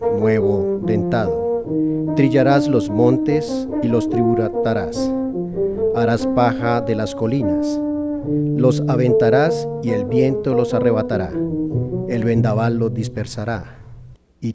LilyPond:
\new Staff \with { instrumentName = "tuba" } { \time 4/4 \tempo 4 = 146 ais8 a8 g4 f4 ais4 | dis4 dis'4 d'4 dis'4 | ais8 c'8 d'8 dis'8 f'4 ais4 | c'4 f8 g8 a8 ais8 c'4 |
cis'2 d'2 | d2 a4 ais4 | b8 a8 gis8 ais8 b4 fis8 e8 | dis8 b,8 fis4 b,2 | }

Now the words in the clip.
nuevo, dentado. Trillarás los montes y los tributatarás. Harás paja de las colinas. Los aventarás y el viento los arrebatará. El vendaval los dispersará. Y